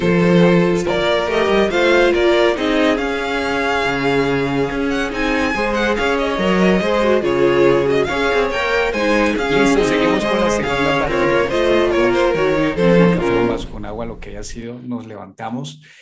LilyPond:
<<
  \new Staff \with { instrumentName = "violin" } { \time 4/4 \tempo 4 = 141 c''2 d''4 dis''4 | f''4 d''4 dis''4 f''4~ | f''2.~ f''8 fis''8 | gis''4. fis''8 f''8 dis''4.~ |
dis''4 cis''4. dis''8 f''4 | g''4 gis''4 f''4 dis''4~ | dis''4 f''4 cis''4 dis''4 | cis''8 c''8 cis''4 c''4 ais'4 | }
  \new Staff \with { instrumentName = "violin" } { \time 4/4 a'2 ais'2 | c''4 ais'4 gis'2~ | gis'1~ | gis'4 c''4 cis''2 |
c''4 gis'2 cis''4~ | cis''4 c''4 gis'2 | c''4 cis''4 f'4 c''4 | ais'2 a'4 f'4 | }
  \new Staff \with { instrumentName = "viola" } { \time 4/4 f'2. g'4 | f'2 dis'4 cis'4~ | cis'1 | dis'4 gis'2 ais'4 |
gis'8 fis'8 f'4. fis'8 gis'4 | ais'4 dis'4 cis'4 dis'4 | gis'2 ais'4 f'4~ | f'4 fis'8 dis'8 c'8 cis'16 dis'16 cis'4 | }
  \new Staff \with { instrumentName = "cello" } { \time 4/4 f2 ais4 a8 g8 | a4 ais4 c'4 cis'4~ | cis'4 cis2 cis'4 | c'4 gis4 cis'4 fis4 |
gis4 cis2 cis'8 c'8 | ais4 gis4 cis'4 c'4 | gis4 cis'4 c'8 ais8 a4 | ais4 dis4 f4 ais,4 | }
>>